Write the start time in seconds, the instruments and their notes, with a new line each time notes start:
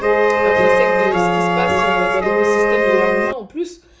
0.00 tuba G#3, saxophone G#4, violin C5, trumpet D#5
0.56 tuba F#3
1.11 tuba F3, violin C#5, trumpet F5
1.68 tuba F#3
2.21 tuba G#3, violin C5, trumpet D#5
2.80 saxophone F#4